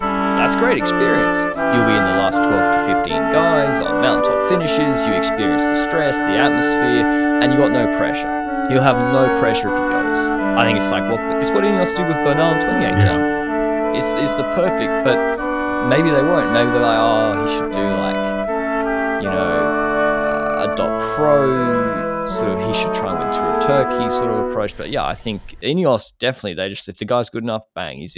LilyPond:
<<
  \new Staff \with { instrumentName = "flute" } { \time 4/4 \tempo 4 = 78 a'4 d''4 e''4 f''4 | e''4 d''4 e''4 fis''4~ | fis''2 e''8 fis''4.~ | fis''4. e''2 fis''8~ |
fis''4. e''2~ e''8 | d''2. e''4~ | e''4 d''2 cis''4 | b'4 a'4 gis'4 fis'4 | }
  \new Staff \with { instrumentName = "oboe" } { \time 4/4 e'4 a'4 g'4 f'4 | a'8. g'16 fis'8 d'8 a'2~ | a'2.~ a'8 cis''8~ | cis''8 fis'4 b'4 a'4.~ |
a'2 b'4 a'8 g'8 | fis'2. b'4 | a'8 g'8 fis'2 e'4~ | e'4. dis'8 e'2 | }
  \new Staff \with { instrumentName = "clarinet" } { \time 4/4 cis'4 d'4 cis'4 d'4 | cis'4 d'8 g'8 cis'4 d'4~ | d'2.~ d'8 cis'8~ | cis'8 d'2 cis'4 d'8~ |
d'2. cis'4 | d'1 | cis'4 a2. | gis4 a4 b2 | }
  \new Staff \with { instrumentName = "bassoon" } { \time 4/4 g4 f4 e4 d4 | a4 b4 a4 d'4 | d4 d'2 cis'8 b8 | ais8 b8 a8 g4 a4 d8 |
e8 fis8 d8 a4 gis8 a8 ais8 | b2~ b8 a8 g4 | a4 d2 a,4 | e4 fis4 gis8 a8 b4 | }
>>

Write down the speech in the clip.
that's great experience. You'll be in the last 12 to 15 guys on mountaintop finishes. You experience the stress, the atmosphere, and you got no pressure. He'll have no pressure if he goes. I think it's like what it's what Ineos did with Bernal in 2018. Yeah. It's it's the perfect, but maybe they won't. Maybe they're like, oh, he should do like, you know, a dot pro sort of. He should try and win Tour of Turkey sort of approach. But yeah, I think Ineos definitely they just if the guy's good enough, bang, he's